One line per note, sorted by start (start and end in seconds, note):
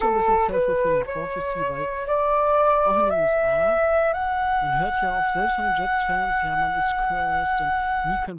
0.00 0.50 A4
0.52 1.03 B4
1.06 2.06 C#5
2.06 3.10 D5
3.10 4.13 E5
4.13 8.27 F#5